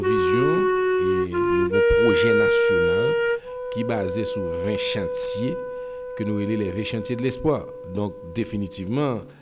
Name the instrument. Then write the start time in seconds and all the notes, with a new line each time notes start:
clarinet
0.00 F#4
1.30 F4
1.70 A#4
3.38 B4